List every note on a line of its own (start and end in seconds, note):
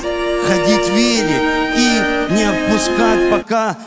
0.00 1.14 A#3
0.00 1.16 F4
0.00 1.14 D5
0.00 1.15 A#5
1.14 1.87 D#4
1.14 1.71 D#4
1.14 1.71 A#4
1.14 2.28 G5
1.71 2.28 A#4
1.71 3.42 D#5
1.87 2.29 D4
2.28 3.43 C4
2.28 2.84 D#4
2.28 3.43 G#5
2.84 3.41 F4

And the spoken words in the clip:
ходить в вере и не отпускать, пока